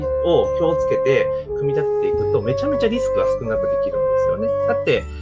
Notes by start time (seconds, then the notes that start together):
0.00 C5
1.46 G#4
2.41 C#5
2.92 C5
3.43 C#5
3.90 C5
4.37 C#5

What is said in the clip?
を気をつけて、組み立てていくと、めちゃめちゃリスクが少なくできるんですよね。だって、